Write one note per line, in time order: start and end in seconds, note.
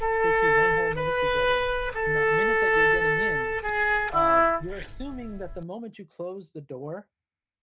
0.00 0.95 A4
0.95 1.92 B4
1.94 3.62 A4
3.62 4.11 G#4
4.13 4.61 E4